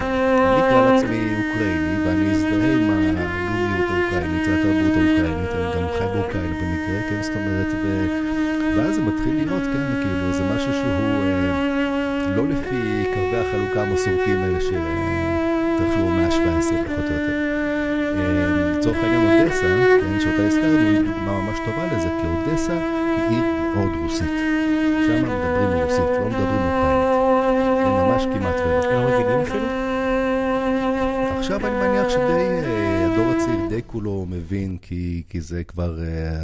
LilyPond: \new Staff \with { instrumentName = "cello" } { \time 4/4 \tempo 4 = 57 c'4 dis'2 f'4 | dis'4 ais4 dis'2~ | dis'4 cis'2. | fis'2 e'2 |
d'2 e'8 fis'8 dis'4 | e'2. dis'4 | b4 c'2 b4 | c'2 b4 e'4 | }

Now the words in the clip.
אני אקרא לעצמי אוקראיני ואני אזדהה עם הלאומיות האוקראינית והתרבות האוקראינית, אני גם חי באוקראינה במקרה, כן, זאת אומרת, ו... ואז זה מתחיל להיות, כן, כאילו איזה משהו שהוא אה, לא לפי קווי החלוקה המסורתיים האלה שהתרחשו במאה ה-17 פחות או יותר. אה, לצורך העניין אודסה, כן, שאותה הזכרנו, היא דוגמה ממש טובה לזה, כי אודסה היא עיר מאוד רוסית. שם מדברים רוסית, לא מדברים אוקראינית. כן, ממש כמעט ולא. הם לא מבינים אפילו? עכשיו אני מניח שדי, uh, הדור הצעיר די כולו מבין, כי, כי זה כבר uh,